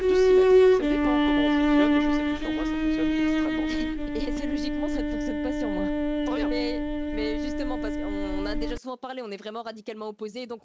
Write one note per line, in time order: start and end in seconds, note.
0.00 0.80 F#4
0.80 2.40 D4
2.41 3.96 D#4
3.96 8.76 D4